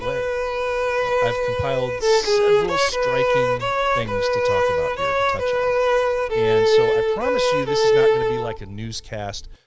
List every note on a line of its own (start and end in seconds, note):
0.00 2.00 B4
2.00 2.23 A4
2.25 2.68 G#4
2.68 2.91 C#5
2.91 3.59 B4
3.59 4.04 C#5
4.07 4.96 B4
4.96 5.38 C#5
5.38 6.29 B4
6.29 7.19 A4
7.20 7.65 B4
7.65 8.56 A4